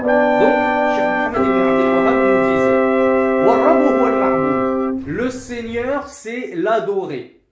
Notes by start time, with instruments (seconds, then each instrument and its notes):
0.00 tuba B3, trombone D4, horn D5
0.07 trumpet G5
1.33 tuba C4, trombone G4, horn C5, trumpet E5